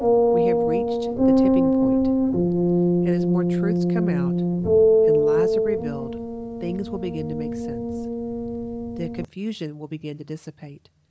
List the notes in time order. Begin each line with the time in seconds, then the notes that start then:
0.00 A#3
1.17 C4
2.33 F3
4.64 A3
5.79 A#3